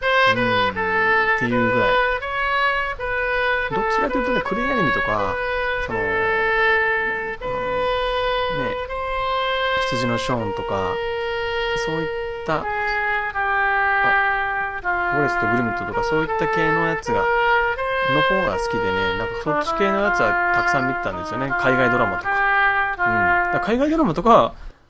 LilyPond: \new Staff \with { instrumentName = "oboe" } { \time 4/4 \tempo 4 = 81 c''8 b'8 a'4 b'4 cis''4 | b'4 a'8 b'8 cis''4 b'4 | a'2 b'2 | c''2 ais'2~ |
ais'4 gis'4 g'2 | f'4. ais'8 a'4 ais'4 | c''4 ais'4~ ais'16 d'16 e'8 f'4~ | f'8 dis'8 f'4 g'4 f'4 | }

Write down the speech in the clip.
うん、っていうぐらい。どっちかというとね、クレイアニメとか、その、なんだっけ、あの、ね、羊のショーンとか、そういった、あ、ウォレスとグルミットとかそういった系のやつが、の方が好きでね、なんかそっち系のやつはたくさん見てたんですよね。海外ドラマとか。うん。だ海外ドラマとかは